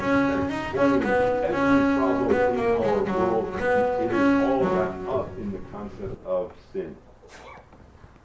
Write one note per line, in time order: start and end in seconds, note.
0.00 0.49 C#4
0.49 0.75 D#4
0.76 1.01 C#4
1.03 1.52 B3
1.52 2.29 C#4
2.32 2.56 B3
2.56 2.81 A#3
2.83 3.07 G#3
3.07 3.58 F#3
3.59 4.10 B3
4.11 4.61 C#4
4.61 5.12 F#3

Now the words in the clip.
That explains every problem in our world. It is all wrapped up in the concept of sin.